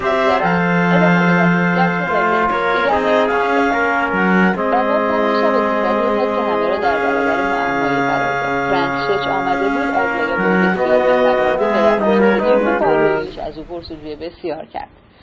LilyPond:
<<
  \new Staff \with { instrumentName = "clarinet" } { \time 4/4 \tempo 4 = 145 e''4 f''2.~ | f''2 cis''4 dis''4 | f''2 fis''4 dis''4~ | dis''1~ |
dis''8 f''2.~ f''8~ | f''1~ | f''4 fis''4 dis''2 | e''4 dis''8 cis''8 b'4 ais'4 | }
  \new Staff \with { instrumentName = "trumpet" } { \time 4/4 c''1~ | c''2 ais'4 gis'4~ | gis'4 ais'2 gis'4~ | gis'1~ |
gis'1~ | gis'1 | ais'2 fis'2 | gis'4 dis'8 ais'8 dis'8 f'8 g'4 | }
  \new Staff \with { instrumentName = "trombone" } { \time 4/4 g'4 a'2.~ | a'4 f'2 dis'4 | cis'2. c'4~ | c'1~ |
c'8 cis'2.~ cis'8~ | cis'1~ | cis'2 b2~ | b4 ais4 b8 cis'8 dis'4 | }
  \new Staff \with { instrumentName = "cello" } { \time 4/4 c'4 f2.~ | f4 a4 ais4 c'4 | cis'4 ais4 fis4 gis4~ | gis1~ |
gis8 cis'2 cis4.~ | cis2. cis'4 | ais4 fis4 b4. ais8 | gis4 g4 gis4 dis4 | }
>>